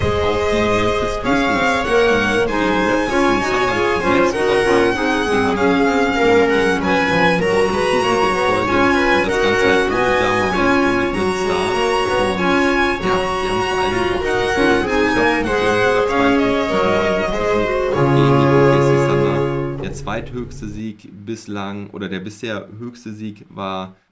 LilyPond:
<<
  \new Staff \with { instrumentName = "violin" } { \time 4/4 \tempo 4 = 97 dis''2 f''4 fis''4 | gis''2. fis''4~ | fis''4 f''4. fis''8 gis''4 | ais''2 gis''4 fis''4 |
gis''2 ais''2 | gis''4 ais''2 fis''4 | gis''4 fis''4 f''8 dis''4.~ | dis''4 cis''2. | }
  \new Staff \with { instrumentName = "viola" } { \time 4/4 c''2 cis''2 | c''4 cis''4. c''8 ais'4 | gis'2 ais'4 b'4 | ais'8 b'8 cis''4. b'8 ais'4 |
dis''4 cis''2.~ | cis''2. ais'4 | gis'8 ais'8 c''4 cis''2 | c''4 gis'2. | }
  \new Staff \with { instrumentName = "clarinet" } { \time 4/4 gis'2. ais'4 | dis'4 f'8 fis'8 gis'8 f'8 fis'8 f'8 | dis'8 c'8 cis'2. | fis'2 f'4 fis'4~ |
fis'4 f'4 fis'2 | f'4 fis'2~ fis'8 f'8 | dis'4 gis'2 ais'4 | gis'8 fis'8 f'2. | }
  \new Staff \with { instrumentName = "double bass" } { \time 4/4 gis2 cis'8 c'8 ais4 | gis4 cis'8 dis'8 f'8 cis'8 dis'8 cis'8 | c'8 gis8 cis'8 c'8 ais8 gis8 fis8 f8 | fis8 gis8 ais8 b8 cis'4 dis'8 cis'8 |
b4 cis'4 fis8 gis8 ais8 b8 | cis'4 fis4 fis'8 f'8 dis'8 cis'8 | c'8 ais8 gis4 cis'4 fis4 | gis4 cis2. | }
>>